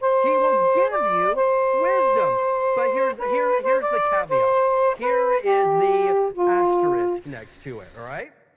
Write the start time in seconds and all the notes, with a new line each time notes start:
0.00 C5
0.90 D5
1.35 C5
3.17 B4
3.62 C5
3.80 D5
4.29 C5
5.00 B4
5.41 G4
6.33 F4